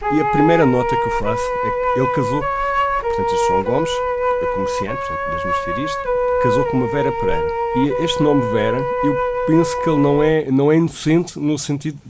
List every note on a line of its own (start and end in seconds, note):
0.01 0.61 G#4
0.61 1.21 A#4
1.23 2.40 B4
2.40 3.01 C#5
3.02 3.63 A#4
3.64 4.85 B4
4.87 6.05 C#5
6.05 6.64 B4
6.64 7.86 A#4
7.88 10.31 B4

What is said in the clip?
E a primeira nota que eu faço é que ele casou, portanto, este João Gomes, comerciante, portanto, das mercearias, casou com uma Vera Pereira. E este nome Vera, eu penso que ele não é, não é inocente no sentido,